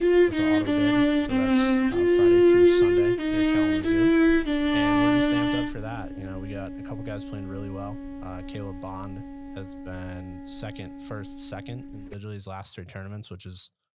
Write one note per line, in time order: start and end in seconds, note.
0.00 0.32 F4
0.32 0.64 D#4
0.66 1.29 D4
1.29 1.91 C4
1.91 3.18 F4
3.18 3.82 D#4
3.84 4.45 E4
4.45 5.71 D4
5.71 12.10 C#4